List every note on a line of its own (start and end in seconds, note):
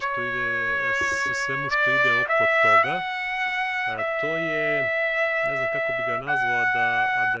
0.00 1.70 C#5
1.70 2.26 D5
2.28 2.83 E5
2.83 3.96 F#5
3.97 6.23 E5
6.26 7.37 F#5